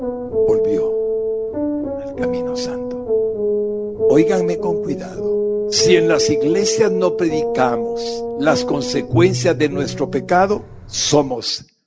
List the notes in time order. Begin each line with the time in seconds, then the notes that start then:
0.00 B3
0.31 A3
1.53 D4
1.84 C#4
2.17 B3
3.06 A3
3.34 G#3
3.98 A3
4.58 G#3
4.85 F#3
5.15 G#3
5.76 A3
7.29 A#3
8.47 B3
9.11 B2
9.70 F#3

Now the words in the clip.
volvió al camino santo. Óiganme con cuidado. Si en las iglesias no predicamos las consecuencias de nuestro pecado, somos